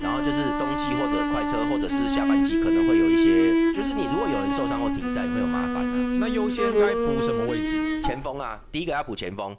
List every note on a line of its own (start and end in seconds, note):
0.00 1.88 D4
1.88 2.49 C#4
2.49 3.74 E4
3.74 4.99 C#4
5.01 6.57 B3
6.57 6.72 A#3
6.72 6.86 G#3
6.86 7.48 A#3
7.48 8.11 D#4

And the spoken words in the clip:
然后就是冬季或者快车，或者是下半季可能会有一些，就是你如果有人受伤或停赛，会有麻烦呐。那优先该补什么位置？前锋啊，第一个要补前锋。